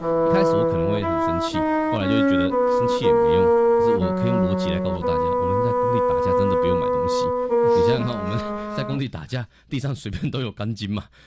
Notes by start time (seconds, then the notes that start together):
0.00 E3
1.00 E4
1.52 D#4
2.00 C#4
2.50 B3
3.01 A#3
3.99 F#3
5.00 B3
7.48 A#3
7.97 G#3